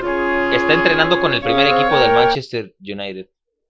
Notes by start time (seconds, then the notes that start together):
0.00 C#3 F4 G#4 C#5
1.41 C#4 G#4 C#5 F5
1.67 C4
1.87 A#3 A#4 G5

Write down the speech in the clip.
está entrenando con el primer equipo del Manchester United.